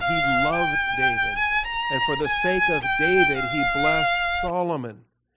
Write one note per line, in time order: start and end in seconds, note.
0.00 0.51 F5
0.51 1.36 G5
1.36 1.64 G#5
1.64 2.21 A#5
2.24 2.80 G#5
2.82 3.34 G5
3.34 4.47 F5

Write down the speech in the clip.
He loved David. And for the sake of David, he blessed Solomon.